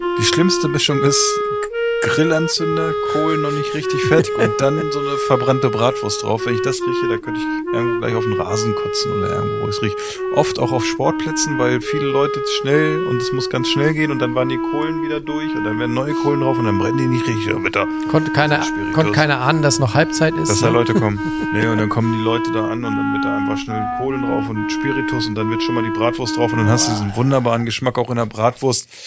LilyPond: \new Staff \with { instrumentName = "clarinet" } { \time 4/4 \tempo 4 = 71 f'4 gis'4 ais'4 gis'4~ | gis'8 fis'8 gis'2~ gis'8 fis'8 | f'8 dis'8 f'8 fis'8 gis'2 | fis'8 e'8 dis'4 gis'4 fis'4 |
e'8 dis'8 e'4 dis'4 e'4~ | e'4 dis'2 e'8 dis'8 | e'4 dis'4 e'4 cis'4 | b8 cis'8 dis'4 e'4 dis'4 | }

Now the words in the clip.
die schlimmste Mischung ist Grillanzünder, Kohlen noch nicht richtig fertig und dann so eine verbrannte Bratwurst drauf. Wenn ich das rieche, da könnte ich irgendwo gleich auf den Rasen kotzen oder irgendwo, wo ich es rieche. Oft auch auf Sportplätzen, weil viele Leute schnell und es muss ganz schnell gehen und dann waren die Kohlen wieder durch und dann werden neue Kohlen drauf und dann brennen die nicht richtig. Ja, bitte. Konnte keiner, konnte keiner ahnen, dass noch Halbzeit ist. Dass da ne? Leute kommen. Nee, und dann kommen die Leute da an und dann wird da einfach schnell Kohlen drauf und Spiritus und dann wird schon mal die Bratwurst drauf und dann hast du diesen wunderbaren Geschmack auch in der Bratwurst